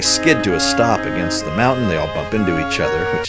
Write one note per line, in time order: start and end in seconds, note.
0.00 0.46 C4
0.00 0.48 D#4
0.00 1.39 G#4
0.00 0.47 D#5
0.46 0.93 C#4
0.46 0.92 F5
0.92 1.40 C4
0.92 1.38 D#4
0.92 2.31 D#5
1.38 2.31 G#3
1.38 2.78 G#4
1.38 2.31 C5
2.31 2.77 C#4
2.31 3.24 C#5
2.31 2.77 F5
2.77 3.25 A#3
2.77 3.25 A#4
2.77 3.24 F#5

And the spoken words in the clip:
skid to a stop against the mountain. They all bump into each other, which